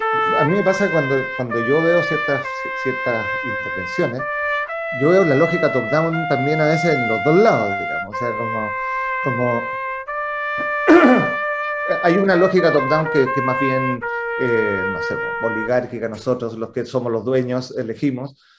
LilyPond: \new Staff \with { instrumentName = "trumpet" } { \time 4/4 \tempo 4 = 122 a'4 c''2 d''4~ | d''4 c''2.~ | c''8 d''4 e''2~ e''8~ | e''8 f''2.~ f''8~ |
f''8 c''2.~ c''8~ | c''8 d''2.~ d''8~ | d''4 dis''8 d''8 c''8 ais'8 c''4~ | c''8 ais'2.~ ais'8 | }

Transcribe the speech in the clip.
a mí me pasa cuando, cuando yo veo ciertas, ciertas intervenciones, yo veo la lógica top-down también a veces en los dos lados, digamos. O sea, como, como hay una lógica top-down que, que, más bien, eh, no sé, oligárquica, nosotros los que somos los dueños elegimos,